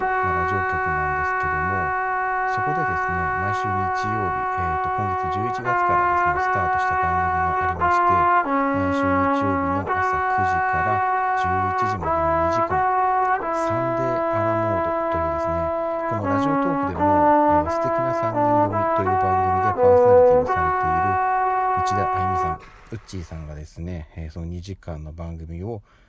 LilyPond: \new Staff \with { instrumentName = "trombone" } { \time 4/4 \tempo 4 = 85 fis'1~ | fis'1 | f'4 fis'2 f'4 | cis'2 fis'2~ |
fis'4 e'4 fis'4 e'4~ | e'2. cis'4 | d'4 e'4 d'8 e'8 fis'4 | b4 fis'2. | }